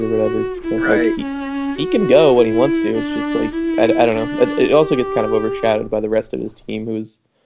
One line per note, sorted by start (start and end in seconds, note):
0.00 0.58 F#4
0.64 1.19 E4
1.19 1.75 C#4
1.75 2.34 F#4
2.36 2.94 E4
2.94 3.52 D4
3.52 4.10 E4
4.14 4.70 D4
4.70 5.87 G4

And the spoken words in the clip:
or whatever. So Right. like he, he can go when he wants to. It's just like I, I don't know. It, it also gets kind of overshadowed by the rest of his team, who's